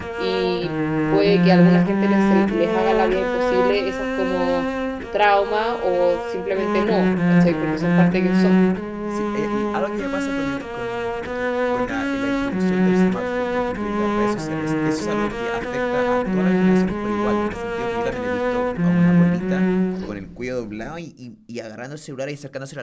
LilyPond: \new Staff \with { instrumentName = "cello" } { \time 4/4 \tempo 4 = 96 ais4 dis4 f4 g4 | a4 b4 c'2 | ais2~ ais8 gis8 fis8 f8 | dis8 f8 fis4 gis2 |
cis'4 ais4 b4 cis'4 | fis4 b4 gis4 dis4 | gis8 ais8 b4 fis4 gis4 | ais4 b4 f4 fis4 | }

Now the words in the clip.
y puede que a alguna gente les, les haga la vida imposible esas como trauma o simplemente no, ¿cachai? Porque son parte de quien son. Sí, eh, y algo que me pasa con el, con, con la, introducción del smartphone, por ejemplo, y de las redes sociales, eso es algo que afecta a todas las generaciones por igual, en el sentido que yo también he visto a una abuelita con el cuello doblado y, y- agarrando el celular y acercándoselo